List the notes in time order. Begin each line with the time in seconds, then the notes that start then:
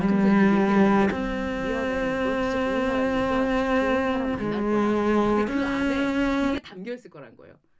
0.00 G3
1.11 C4
4.38 G#3
5.47 C#4